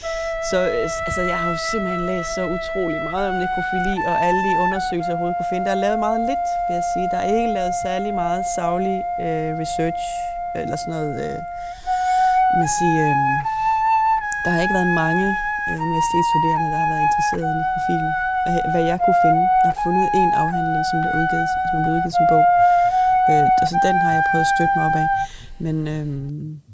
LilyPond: \new Staff \with { instrumentName = "flute" } { \time 4/4 \tempo 4 = 76 e''1 | fis''4 a''4 fis''16 f''4.~ f''16~ | f''1~ | f''2. fis''4 |
gis''4 a''4 gis''2 | ais''4 gis''4 fis''2 | f''8 fis''8 gis''4 fis''2 | f''4 fis''4 g''2 | }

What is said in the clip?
Så øh, altså, jeg har jo simpelthen læst så utrolig meget om nekrofili, og alle de undersøgelser, jeg overhovedet kunne finde. Der er lavet meget lidt, vil jeg sige. Der er ikke lavet særlig meget savlig øh, research, eller sådan noget, øh, man siger, øh, der har ikke været mange øh, universitetsstuderende, der har været interesseret i nekrofile. Hvad jeg kunne finde. Jeg har fundet en afhandling, som blev udgivet, altså man blev udgivet som bog. Øh, så den har jeg prøvet at støtte mig op af. Men, øh,